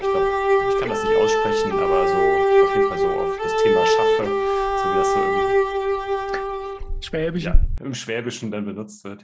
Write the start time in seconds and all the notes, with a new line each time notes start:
0.00 G4
0.87 A4
1.70 G4
3.37 A4
4.24 G4